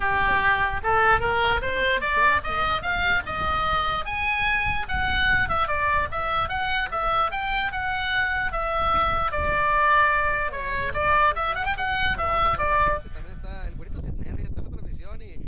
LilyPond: \new Staff \with { instrumentName = "oboe" } { \time 4/4 \tempo 4 = 148 g'2 a'4 ais'4 | c''4 d''4 dis''4 f''4 | dis''2 gis''2 | fis''4. e''8 d''4 e''4 |
fis''4 e''4 g''4 fis''4~ | fis''4 e''2 d''4~ | d''2 cis''4 d''4 | e''8 fis''16 g''16 fis''4 e''4 d''4 | }